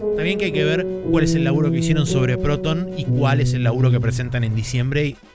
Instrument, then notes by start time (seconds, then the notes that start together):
tuba
0.00 G#3
0.52 F#3
1.04 E3
2.08 F#3
3.06 B2